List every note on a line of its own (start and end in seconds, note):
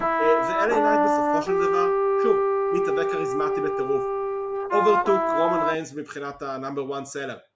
0.00 0.69 E4
0.74 1.46 D4
1.46 4.70 G4
4.70 5.05 F4
5.05 5.75 E4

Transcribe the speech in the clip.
אה, ו- LA Knight בסופו של דבר, שוב, מתאבק כריזמטי בטירוף, overtook רומן ריינס מבחינת ה number 1 seller,